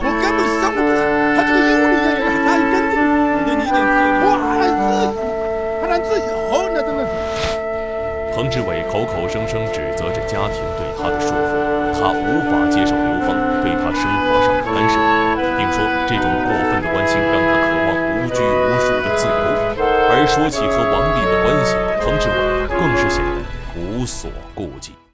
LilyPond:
<<
  \new Staff \with { instrumentName = "flute" } { \time 4/4 \tempo 4 = 82 cis''4 fis''2 a''4~ | a''4 g''4 fis''4 e''4~ | e''1~ | e''2. fis''4~ |
fis''2. gis''4 | a''4 fis''2 e''4~ | e''4 dis''4 e''4 fis''4 | e''4 dis''2 cis''4 | }
  \new Staff \with { instrumentName = "oboe" } { \time 4/4 a'1~ | a'4 g'4 a'2~ | a'1~ | a'1~ |
a'2. b'4 | cis''4 b'4. a'8 gis'4~ | gis'4 b'2 c''4 | cis''2 c''4 gis'4 | }
  \new Staff \with { instrumentName = "clarinet" } { \time 4/4 e'4 d'2 e'4 | d'8 cis'8 d'2 cis'4~ | cis'1~ | cis'2. d'4~ |
d'1 | e'2 dis'4 e'4~ | e'4 fis'4 gis'4 a'4 | gis'4 a'4 gis'8 fis'8 f'4 | }
  \new Staff \with { instrumentName = "bassoon" } { \time 4/4 a4 d4 d'4 cis'4 | d'4 b4 a8 g8 a4~ | a1~ | a2. d4~ |
d4 d'4 c'4 b4 | a4 b4 b,4 e4~ | e4 b4 gis4 dis4 | cis4 fis4 gis4 cis4 | }
>>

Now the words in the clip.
我根本生活不了，他就跟幽灵一样，他还跟踪你。哦，对你一点自由都没有。哇，自由，还能自由，那真的是。彭志伟口口声声指责着家庭对他的束缚，他无法接受刘芳对他生活上的干涉，并说这种过分的关心让他渴望无拘无束的自由。而说起和王丽的关系，彭志伟更是显得无所顾忌。